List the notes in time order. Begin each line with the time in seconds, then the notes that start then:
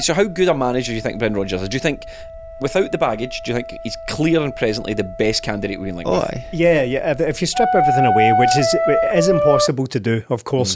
0.00 E5
7.52 F#5
8.59 E5
9.14 D5